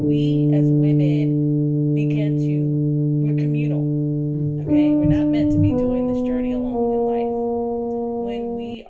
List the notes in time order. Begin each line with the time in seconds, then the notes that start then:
0.00 D3
4.67 D4
5.69 B3
6.71 A#3